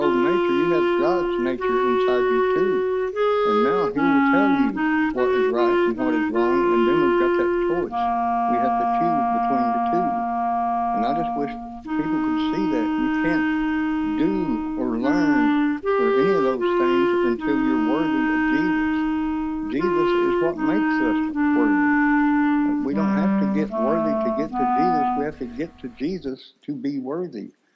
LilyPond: \new Staff \with { instrumentName = "clarinet" } { \time 4/4 \tempo 4 = 76 f'2 fis'2 | gis'4 cis'4 dis'8 fis'8 f'8 dis'8 | f'2 ais2~ | ais2. dis'4~ |
dis'2. d'4 | g'4 f'4 dis'2~ | dis'4 f'4 dis'4 d'4~ | d'4 g4 a4 b4 | }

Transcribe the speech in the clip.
old nature, you have God's nature inside you too. And now He will tell you what is right and what is wrong, and then we've got that choice. We have to choose between the two. And I just wish people could see that. You can't do or learn or any of those things until you're worthy of Jesus. Jesus is what makes us worthy. We don't have to get worthy to get to Jesus. We have to get to Jesus to be worthy.